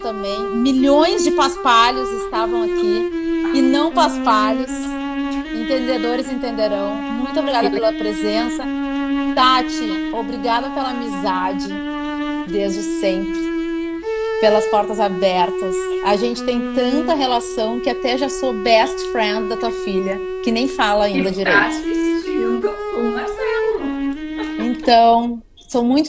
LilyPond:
\new Staff \with { instrumentName = "viola" } { \time 4/4 \tempo 4 = 77 g'4 f'4 g'4 f'4 | e'4 c'4 cis'4 dis'4 | cis'2 dis'4 cis'4 | dis'4 cis'2 d'4 |
e'2 a'4 fis'4~ | fis'4 b4 fis'2~ | fis'2.~ fis'8 dis'8 | e'8 fis'8 gis'4 a'8 cis'8 dis'4 | }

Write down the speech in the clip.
também. Milhões de paspalhos estavam aqui. E não paspalhos. Entendedores entenderão. Muito obrigada pela presença. Tati, obrigada pela amizade desde sempre. Pelas portas abertas. A gente tem tanta relação que até já sou best friend da tua filha, que nem fala ainda direito assistindo o Marcelo. Então, sou muito